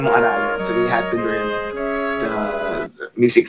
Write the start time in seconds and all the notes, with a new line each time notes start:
0.00 A#3 F4 A#4 C#5
0.30 G#3
0.56 F#3 C#5 D#5
1.15 G#3 G#4 C5
1.72 C#4 C#5 E5
2.28 G#3 B4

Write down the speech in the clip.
mong aralin. So you had to learn the music